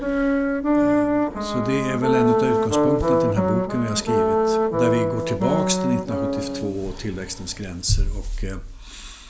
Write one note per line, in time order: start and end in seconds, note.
0.00 0.63 C#4
0.63 1.30 D4
1.34 2.00 G#3
2.00 2.68 A3
2.69 3.00 D3
3.00 3.33 E3
3.35 3.67 F#3
3.67 4.01 G#3
4.05 4.70 A3
4.70 5.37 E3
5.39 6.05 F#3
6.05 6.72 C#3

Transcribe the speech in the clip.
Eh, så det är väl en av utgångspunkterna till den här boken vi har skrivit. Där vi går tillbaks till 1972 och tillväxtens gränser och eh,